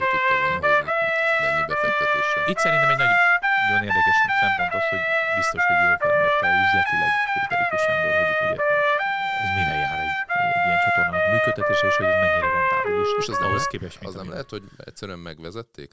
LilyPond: \new Staff \with { instrumentName = "trumpet" } { \time 4/4 \tempo 4 = 140 c''4. d''8 e''2 | d''2 e''4 f''4 | g''4 a''4 g''8. f''16 e''4~ | e''4 f''4 d''4 g''4 |
gis''4 g''8 f''8 dis''2 | d''4 g''2. | f''2 dis''4 d''4 | dis''4 c''4 gis'4 cis''4 | }